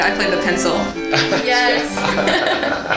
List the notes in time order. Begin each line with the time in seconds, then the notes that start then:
0.00 B3 D4 G4 D5
0.48 C4 E5
0.71 D4 F5
0.93 C#4 E4 A4 G5
1.41 D4 F#5
1.87 G3 B4 G5